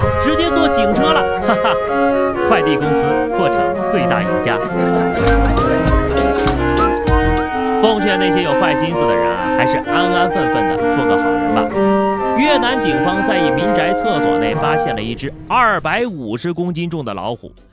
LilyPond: <<
  \new Staff \with { instrumentName = "flute" } { \time 4/4 \tempo 4 = 128 dis''4 f''4 fis''4 dis''4 | f''8 dis''8 cis''4 fis''4 f''4 | dis''2 f''2 | dis''4 f''8 fis''8 gis''4 fis''4~ |
fis''4 g''4 a''4 ais''4 | a''4 f''4 g''4 f''4~ | f''4 ais''4 a''4 g''4~ | g''4 f''2 g''4 | }
  \new Staff \with { instrumentName = "horn" } { \time 4/4 c''4 cis''4 dis''8 cis''8 c''4 | cis''4 gis'4 ais'8 c''8 cis''4~ | cis''4 c''8 ais'8 a'4 ais'4~ | ais'8 gis'4. ais'2 |
a'4 ais'4 c''4 d''4 | c''4 ais'2.~ | ais'8 c''8 d''4 dis''8 f''8 ais'4 | c''2 ais'2 | }
  \new Staff \with { instrumentName = "clarinet" } { \time 4/4 gis'2 ais'4 gis'4~ | gis'8 fis'8 f'8 dis'8 cis'8 dis'8 f'4 | ais4 dis'8 f'16 fis'16 c'4 cis'4 | dis'4 cis'8 dis'8 f'4 dis'4 |
c'4 d'4 dis'4 f'4 | dis'4 f'4 dis'4 d'4~ | d'4 g'4. f'8 dis'4~ | dis'2 d'4 ais4 | }
  \new Staff \with { instrumentName = "double bass" } { \time 4/4 gis4 cis'4 fis4 gis4 | cis'4 b4 ais4. gis8 | fis8 f8 fis4 f4 ais4 | c'4 cis'4 d'4 dis'4~ |
dis'4 d'4 c'4 ais4 | c'4 d'4 dis'4 ais4~ | ais8 a8 g4 c'8 d'8 dis'8 d'8 | c'8 ais8 gis4 ais4 dis4 | }
>>